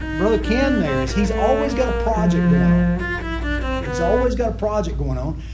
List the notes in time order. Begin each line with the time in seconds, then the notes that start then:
0.00 D#4
0.43 D4
0.85 C4
1.10 A#3
1.27 A3
1.69 A#3
2.16 F3
2.99 F4
3.21 E4
3.42 D4
3.62 C4
3.85 B3